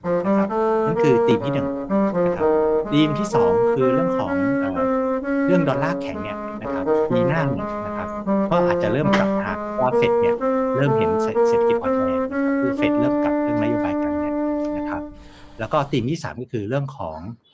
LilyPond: \new Staff \with { instrumentName = "bassoon" } { \time 4/4 \tempo 4 = 127 f8 g8 a4 ais4 cis4 | g8 f8 dis4 gis4 ais4 | c'4 cis'4 c'4 cis'4 | cis4 gis4 cis8 dis8 f8 cis8 |
gis4. g8 f4 g4 | gis4 ais4 c'4 a4 | ais4 c'4 cis'4 d'4~ | d'1 | }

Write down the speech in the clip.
นะครับนั่นคือธีมที่หนึ่งนะครับธีมที่สองคือเรื่องของเรื่องดอลลาร์แข็งเนี่ยนะครับปีหน้าเนี่ยนะครับก็อาจจะเริ่มกลับทางเพราะว่าเฟดเนี่ยเริ่มเห็นเศรษฐกิจอ่อนแอนะครับคือเฟดเริ่มกลับเรื่องนโยบายการเงินนะครับแล้วก็ธีมที่สามก็คือเรื่องของ